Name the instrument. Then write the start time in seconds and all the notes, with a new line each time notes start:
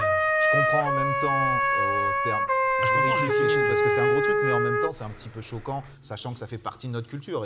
trumpet
0.00 D#5
0.84 C#5
2.48 C5
3.28 G#4